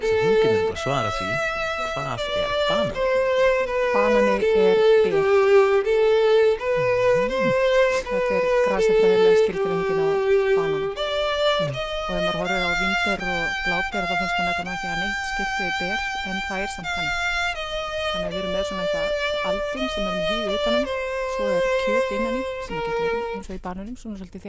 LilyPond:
\new Staff \with { instrumentName = "violin" } { \time 4/4 \tempo 4 = 82 a'4 e''2 d''4 | c''4 b'4 a'4 g'4 | a'4 b'4 c''4 b'4 | a'4 g'2 d''4 |
dis''4 f''4 g''4 f''4 | g''2. f''4 | dis''4 d''2 dis''4 | d''8 c''2~ c''8 ais'4 | }